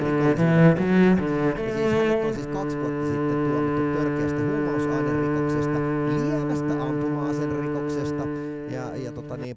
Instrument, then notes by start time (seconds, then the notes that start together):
cello
0.00 D3
0.37 E3
0.78 F#3
1.19 D3
1.56 A3
2.36 D3